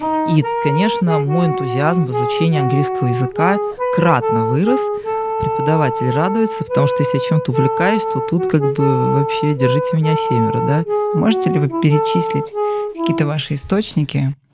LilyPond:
\new Staff \with { instrumentName = "saxophone" } { \time 4/4 \tempo 4 = 144 dis'4 ais'4. gis'8 fis'4~ | fis'4 gis'4 fis'2 | gis'4 b'4 a'4 gis'4 | a'1 |
b'2 a'2 | fis'8 gis'8 a'2 b'4 | a'2 gis'4 fis'4 | e'8 a'4. gis'4 e'4 | }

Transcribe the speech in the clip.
И, конечно, мой энтузиазм в изучении английского языка кратно вырос. Преподаватель радуется, потому что если я чем-то увлекаюсь, то тут как бы вообще держите меня семеро, да. Можете ли вы перечислить какие-то ваши источники,